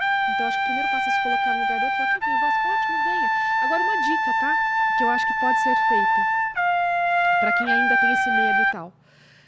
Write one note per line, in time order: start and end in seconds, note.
0.00 2.18 G5
2.20 6.55 A5
6.55 7.64 F5
7.65 8.73 G5